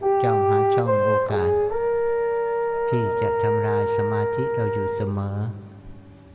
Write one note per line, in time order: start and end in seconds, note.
0.01 0.86 G4
0.86 1.29 C5
1.29 1.70 G#4
1.70 5.13 A#4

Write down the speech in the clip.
จ้อมหาช่องโอกาสที่จะทำลายสมาธิเราอยู่เสมอ